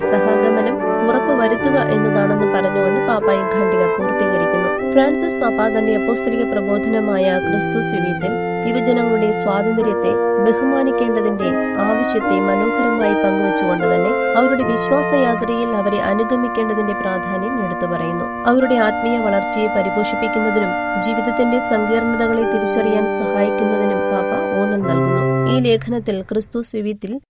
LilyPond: <<
  \new Staff \with { instrumentName = "trumpet" } { \time 4/4 \tempo 4 = 75 g'4 d''2 b'4 | c''4 d''4 e''2~ | e''4 g''4~ g''16 f''4.~ f''16~ | f''16 d''2 dis''4 f''8.~ |
f''16 g''4 f''4 dis''4 d''8.~ | d''2.~ d''16 f''8.~ | f''1 | g''2. e''4 | }
  \new Staff \with { instrumentName = "horn" } { \time 4/4 d'4. e'8 fis'4 g'4 | a'4 g'2.~ | g'2~ g'16 a'4.~ a'16~ | a'16 f'2 dis'4 ais'8.~ |
ais'4~ ais'16 c''4 a'4 ais'8.~ | ais'1~ | ais'1~ | ais'4 b'2 g'4 | }
  \new Staff \with { instrumentName = "trombone" } { \time 4/4 b4 a4 d'2 | e'4 d'4 c'2~ | c'1~ | c'16 ais2 gis'8 fis'8 f'8.~ |
f'16 dis'8 d'8 c'4 f'4.~ f'16~ | f'2.~ f'16 d'8.~ | d'1~ | d'2. c'4 | }
  \new Staff \with { instrumentName = "tuba" } { \time 4/4 g4 fis4 d4 g4 | a4 b4 c'2~ | c'4~ c'16 e4 f4.~ f16~ | f16 ais2 c'4 d'8.~ |
d'16 dis'4 a4 f4 ais8.~ | ais1~ | ais1 | g2. c4 | }
>>